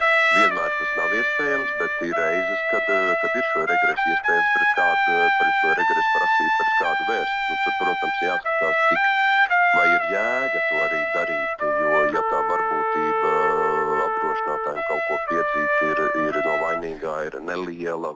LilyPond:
\new Staff \with { instrumentName = "trumpet" } { \time 4/4 \tempo 4 = 114 e''4 d''2. | e''2. f''8 g''8 | gis''4 g''2 a''4~ | a''4 g''2. |
e''4 g''4 f''4 e''4~ | e''2 d''4 a'4~ | a'1 | e''4 d''2 e''4 | }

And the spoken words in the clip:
Vienmēr tas nav iespējams, bet ir reizes, kad, eh, kad ir šo regresu iespējams pret kādu, pret šo regresu prasību, pret kādu vērst. Nu, tur, protams, jāskatās, cik vai ir jēga to arī darīt. Jo, ja tā varbūtība eh, apdrošinātājiem kaut ko piedzīt ir, ir no vainīgā, ir neliela,